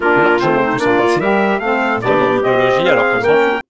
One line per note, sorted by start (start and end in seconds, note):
0.00 0.40 A#3
0.00 0.39 D4
0.00 0.60 F4
0.00 0.40 A#4
0.39 0.77 A3
0.39 0.79 C4
0.39 0.79 C5
0.61 0.79 D#4
0.77 1.18 A#3
0.77 0.99 D4
0.77 1.21 F4
0.77 1.20 D5
0.99 1.19 F4
1.19 1.59 G3
1.19 1.61 G4
1.19 1.60 A#4
1.19 1.59 E5
1.59 2.00 A3
1.59 2.02 C4
1.59 2.03 A4
1.59 1.99 F5
2.01 2.43 B3
2.01 2.40 D4
2.01 2.83 G4
2.01 2.41 D5
2.40 3.21 C4
2.40 2.83 D#5
2.83 3.23 G#4
2.83 3.23 F5
3.21 3.61 A#3
3.21 3.61 C#4
3.21 3.61 A#4
3.21 3.61 G5